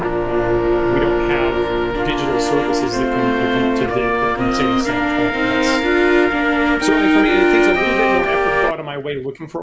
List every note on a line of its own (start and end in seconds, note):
0.00 1.95 A#2
0.00 1.93 F3
0.00 1.96 D4
0.00 2.92 A#4
1.93 2.92 A#3
1.93 2.90 D4
1.93 4.85 F4
2.92 3.88 A3
2.92 3.86 C4
2.92 3.89 C5
3.86 4.34 A#3
3.86 5.33 A#3
3.86 4.38 D5
4.36 4.85 C4
4.36 4.83 D#5
4.83 5.32 D4
4.83 7.74 A#4
4.83 6.77 F5
5.32 5.82 C4
5.32 5.81 D#4
5.82 6.30 D4
5.82 6.31 F4
6.31 6.80 A#3
6.31 6.79 D4
6.79 7.26 D#4
6.79 8.71 G5
7.26 7.75 D4
7.26 7.74 F4
7.74 8.23 C4
7.74 8.71 G4
7.74 8.23 D#5
8.23 8.71 A#3
8.23 8.71 D5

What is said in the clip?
Um, we don't have digital services that can that can to date that can say the same thing, and that's certainly for me. It takes a little bit more effort to go out of my way looking for